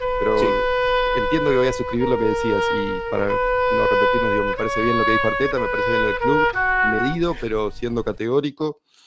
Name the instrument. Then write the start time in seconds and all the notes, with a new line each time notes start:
oboe
0.00 B4
1.99 A#4
3.28 B4
4.57 C#5
5.56 B4
6.20 A#4
6.53 F#4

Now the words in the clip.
pero entiendo que voy a suscribir lo que decías y para no repetirnos, digo, me parece bien lo que dijo Arteta, me parece bien lo del club, medido, pero siendo categórico.